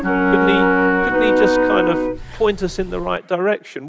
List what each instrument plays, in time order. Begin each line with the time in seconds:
0.00 bassoon F#3, clarinet C#4, oboe F#4
0.06 flute A#4
1.06 bassoon B2, clarinet D#4, flute B4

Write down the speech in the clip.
Couldn't he, couldn't he just kind of point us in the right direction.